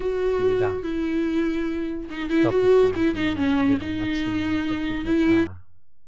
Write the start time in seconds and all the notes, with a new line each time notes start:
0.00 F#4
0.83 E4
2.09 D#4
2.29 E4
2.49 F#4
2.95 E4
3.15 D#4
3.36 C#4
3.81 D#4
5.05 E4